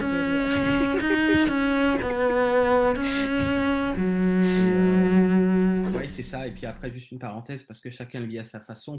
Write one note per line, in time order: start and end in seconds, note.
0.00 0.98 C#4
1.00 1.48 D#4
1.48 1.97 C#4
2.02 2.96 B3
2.96 3.94 C#4
3.96 5.93 F#3